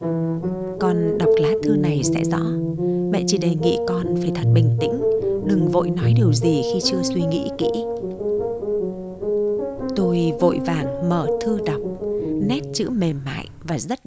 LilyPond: \new Staff \with { instrumentName = "tuba" } { \time 4/4 \tempo 4 = 150 e4 fis4 gis4 a4 | d4 e2 f4~ | f4 ais4 f4 ais,4 | ais8 a8 g8 dis8 f4 ais,4 |
ais4 c'4 cis'4 ais4 | fis8 gis8 ais8 gis8 fis4 gis4 | cis'8 c'8 ais4 c'4 cis'4 | ais4 gis8 fis8 gis8 dis8 cis4 | }